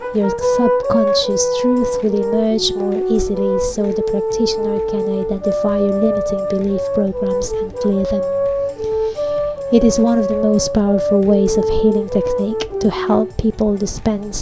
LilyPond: \new Staff \with { instrumentName = "horn" } { \time 4/4 \tempo 4 = 144 b'8 ais'8 b'4 cis''4 b'4~ | b'4 ais'4 fis'2 | b'4 a'2.~ | a'4 d''2. |
cis''4 b'4 a'8 b'8 cis''4~ | cis''4 a'4 d''4 cis''4~ | cis''2 d''4 a'4~ | a'4 b'4 a'8 g'8 fis'4 | }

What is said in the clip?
your subconscious truth will emerge more easily so the practitioner can identify your limiting belief programs and clear them. It is one of the most powerful ways of healing technique to help people dispense